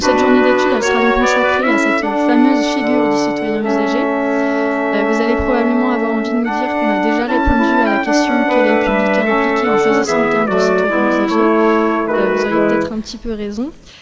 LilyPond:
<<
  \new Staff \with { instrumentName = "trumpet" } { \time 4/4 \tempo 4 = 149 b'2 cis''4 d''4 | e''4 fis''2.~ | fis''4 e''2.~ | e''1 |
fis''2 a''4. g''8 | fis''2 e''2 | fis''4 e''4 d''2 | cis''2 b'2 | }
  \new Staff \with { instrumentName = "clarinet" } { \time 4/4 fis'2 cis''4. b'8 | a'1~ | a'1~ | a'1~ |
a'1~ | a'4 b'2 a'4~ | a'4 gis'4 fis'4 e'4~ | e'2 fis'4 e'4 | }
  \new Staff \with { instrumentName = "saxophone" } { \time 4/4 d'2 fis'2 | e'4 d'2.~ | d'4 cis'2.~ | cis'1 |
d'2 e'8 d'16 e'4~ e'16 | d'2. cis'4 | d'8 cis'8 b4 a4 b4 | a2. gis4 | }
  \new Staff \with { instrumentName = "bassoon" } { \time 4/4 b,4 b4 ais4 b4 | cis'4 d'2 d4~ | d4 a2.~ | a1 |
d'2 cis'2 | d'8 cis'8 b8 a8 g4 a4 | d4 e4 fis4 gis4 | a2 dis4 e4 | }
>>